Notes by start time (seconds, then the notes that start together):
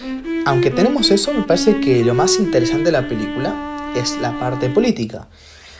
0.00 C4
0.24 E4
0.49 F4
0.70 B3
0.98 E4
1.25 D4
1.47 C#4
1.99 F#4
2.43 E4
2.96 D4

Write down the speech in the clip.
aunque tenemos eso, me parece que lo más interesante de la película es la parte política.